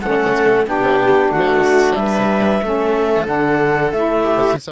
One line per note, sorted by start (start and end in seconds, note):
0.00 0.66 A3
0.00 0.65 C#4
0.00 0.67 A4
0.00 0.65 F#5
0.65 1.28 B3
0.65 2.60 D4
0.65 1.32 G4
0.65 1.31 G5
1.28 1.93 A3
1.28 1.97 F#4
1.28 1.94 F#5
1.94 2.60 G3
1.94 2.63 B4
1.94 3.25 E5
2.62 3.27 A3
2.62 3.24 C#4
2.62 4.23 A4
3.24 3.93 D3
3.24 3.90 D4
3.24 3.92 F#5
3.92 4.56 A3
3.92 4.56 E4
3.92 4.56 E5
4.23 4.56 G4